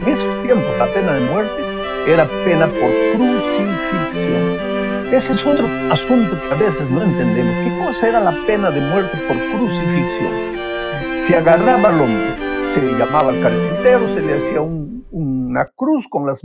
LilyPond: <<
  \new Staff \with { instrumentName = "violin" } { \time 4/4 \tempo 4 = 131 d''1 | e''4 d''4 c''4 d''4 | e''4 d''2 e''4~ | e''2. a''4~ |
a''2. g''4~ | g''4 a''2 g''4~ | g''4 a''4 f''4 g''8 f''8 | e''4 d''2 c''4 | }
  \new Staff \with { instrumentName = "violin" } { \time 4/4 b'4 c''4 b'8 c''8 d''4~ | d''8 c''8 b'4 a'4 g'8 f'8 | e'4 a'4 g'2~ | g'2 c''2~ |
c''2 d''2 | c''2. d''4 | c''2. g'4~ | g'4 a'4 g'2 | }
  \new Staff \with { instrumentName = "viola" } { \time 4/4 g'4 a'2 g'4~ | g'4. f'8 e'4 d'4 | c'2 b4 c'4~ | c'2 g'4 f'4~ |
f'1 | e'4 f'2. | e'4 f'4 e'4 d'4 | c'4. b16 a16 b4 e'4 | }
  \new Staff \with { instrumentName = "cello" } { \time 4/4 g4. fis8 g8 a8 b8 g8 | c'4 g4 a4 b4 | c'4 f4 g4 c4~ | c4 c'2 f4~ |
f4 f'8 e'8 d'8 c'8 ais4 | c'4 f4 a4 ais4 | c'4 f8 g8 a4 b4 | c'4 f4 g4 c4 | }
>>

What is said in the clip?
En esos tiempos la pena de muerte era pena por crucifixión. Ese es otro asunto que a veces no entendemos. ¿Qué cosa era la pena de muerte por crucifixión? Se agarraba al hombre, se llamaba al carpintero, se le hacía una cruz con las